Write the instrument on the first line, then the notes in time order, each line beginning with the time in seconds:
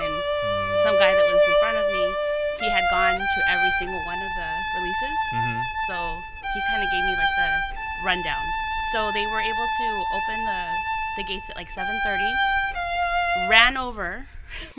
violin
0.00 D5
2.59 F5
3.18 G5
3.86 A5
6.42 G5
7.75 A5
11.77 G5
12.74 F5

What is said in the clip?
And s- some guy that was in front of me, he had gone to every single one of the releases. Mm-hmm. So he kind of gave me like the rundown. So they were able to open the the gates at like seven thirty. Ran over